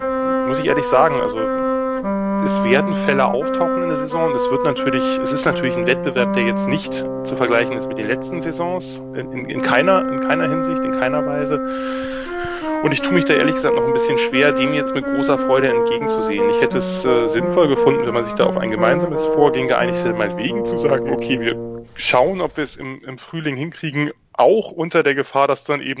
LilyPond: \new Staff \with { instrumentName = "bassoon" } { \time 4/4 \tempo 4 = 88 c'4 b4 c'4 g4~ | g4 c'4 b4 c'4 | f4 g4 c2~ | c2 c'2~ |
c'2 f'8 dis'8 cis'8 c'8 | ais4 c'4 cis'8 c'8 ais8 a8 | ais8 fis8 dis8 f8 ais8 gis8 fis8 f8 | dis4 f4 ais,2 | }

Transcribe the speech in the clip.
muss ich ehrlich sagen, also es werden Fälle auftauchen in der Saison. Es wird natürlich, es ist natürlich ein Wettbewerb, der jetzt nicht zu vergleichen ist mit den letzten Saisons, in, in, in keiner, in keiner Hinsicht, in keiner Weise. Und ich tue mich da ehrlich gesagt noch ein bisschen schwer, dem jetzt mit großer Freude entgegenzusehen. Ich hätte es äh, sinnvoll gefunden, wenn man sich da auf ein gemeinsames Vorgehen geeinigt hätte, meinetwegen zu sagen, okay, wir schauen, ob wir es im, im Frühling hinkriegen, auch unter der Gefahr, dass dann eben